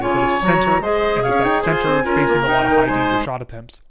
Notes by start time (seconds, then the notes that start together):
0.00 C#3 F4 C#5 G#5
0.41 F#3 F#4 A#5
0.80 G#3 G#4 C5 D#5
1.23 C#4 C#5 F5
1.43 D#4 G5
1.61 F4 C5 G#5
1.85 C4
2.02 C#4 F4 A#4
2.28 A#3
2.45 D#4 G5
2.69 D#3
2.84 G#3 C5 G#5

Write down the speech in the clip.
Is it a center? And is that center facing a lot of high danger shot attempts?